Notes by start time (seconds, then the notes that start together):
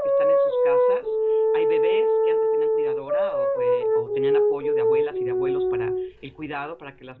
0.00 C#5
0.50 B4
1.03 A4
3.06 D5
3.30 C#5
3.55 B4
3.80 A4
4.06 G#4
4.60 A4
5.10 F#4